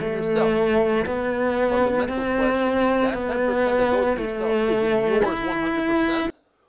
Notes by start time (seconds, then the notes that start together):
0.00 A3
1.06 B3
2.09 C4
3.13 B3
4.17 A3
5.24 E4